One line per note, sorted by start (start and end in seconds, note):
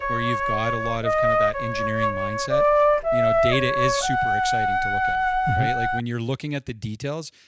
0.00 0.98 C#5
1.02 1.52 D#5
1.52 2.49 C#5
2.49 2.99 D5
3.03 3.51 E5
3.51 4.01 C#5
4.01 6.00 F#5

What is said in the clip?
where you've got a lot of kind of that engineering mindset, you know, data is super exciting to look at, Mhm. right? Like when you're looking at the details